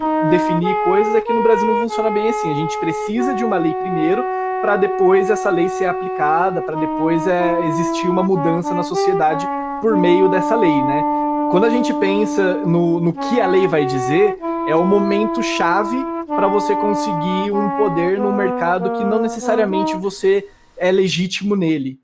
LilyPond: \new Staff \with { instrumentName = "saxophone" } { \time 4/4 \tempo 4 = 96 dis'4 gis'4 ais'4 gis'4~ | gis'4 fis'2.~ | fis'2~ fis'8. dis'4 e'16~ | e'4~ e'16 cis'8 d'8 g'8 cis'4 d'16~ |
d'1~ | d'4 cis'4 fis'4 e'4~ | e'2 d'2 | cis'4 b4 ais4 b8 dis'8 | }